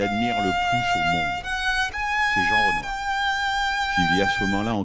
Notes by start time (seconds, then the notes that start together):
0.00 F5
1.43 F#5
1.93 G#5
2.82 G5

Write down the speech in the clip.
admire le plus au monde. C'est Jean Renoir, qui vit à ce moment-là en